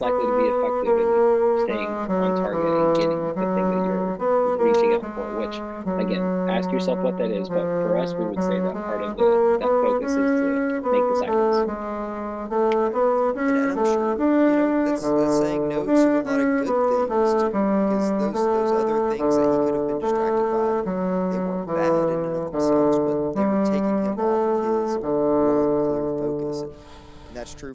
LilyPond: \new Staff \with { instrumentName = "bassoon" } { \time 4/4 \tempo 4 = 72 b4 ais4 gis8 fis8 e4 | fis4 b8 ais8 gis4 fis4~ | fis4 f4 fis8 gis8 ais8 b8 | cis'4 b8 a8 gis4 a8 b8 |
cis'8 a8 d'4 d4 d'8 cis'8 | b8 a8 g4 a4 d4 | a4 fis4 e4 d4 | g4 a4 d2 | }